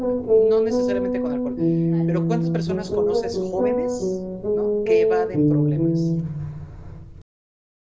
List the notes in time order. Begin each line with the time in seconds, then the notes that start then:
0.00 B3
0.27 A3
0.69 B3
1.57 E3
2.67 F#3
2.90 G#3
3.11 A#3
3.34 F#3
3.58 B3
4.00 F#3
4.43 G#3
4.85 A3
5.34 D3
5.76 E3